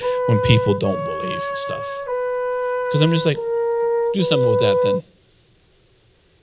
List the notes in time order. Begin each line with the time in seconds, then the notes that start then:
0.00 B4
0.82 C#5
2.06 B4
3.34 A#4
4.18 B4